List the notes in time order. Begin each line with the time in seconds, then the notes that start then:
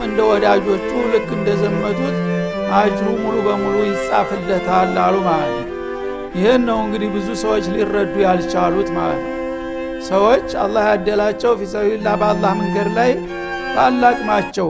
0.00 C4 E4 G4 C5
0.31 B3
0.63 A3 A4
0.95 B4
1.23 E3 G4 C5
1.87 F3 A4 D5
2.52 G3 G4 B4
3.15 C3 C5 E5
3.80 C4
4.10 A#3
4.41 A3 F4 F5
5.05 A#3 A#4 D5
5.67 B3 G4 G5
6.01 D4
6.31 C4 E4 C5
11.98 F3 F4 A5
13.26 A#3 C#5 G5
13.57 C4
13.88 C#4 G#5
14.20 A#4